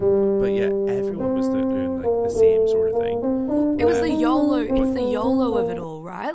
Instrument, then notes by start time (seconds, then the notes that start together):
tuba
0.00 G3
1.18 C4
2.03 A#3
2.35 A3
2.92 A#3
3.22 C4
3.48 D4
3.79 A#3
4.08 D#4
4.34 D4
4.69 C4
4.95 B3
5.22 C4
5.51 A#3